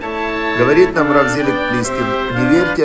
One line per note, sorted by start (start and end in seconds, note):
0.00 0.92 A3
0.00 0.93 E4
0.00 0.92 C#5
0.00 0.92 A5
0.92 1.39 D4
0.92 1.81 D4
0.92 1.38 A4
0.92 1.37 F5
1.37 1.86 B3
1.37 1.83 D5
1.37 1.83 G5
1.81 2.32 C4
1.81 2.27 G4
1.81 2.52 C5
1.81 2.29 E5
2.30 2.77 D4
2.30 2.76 F4
2.30 2.77 F5
2.53 2.76 B4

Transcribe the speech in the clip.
Говорит нам Равзелик Плискин, не верьте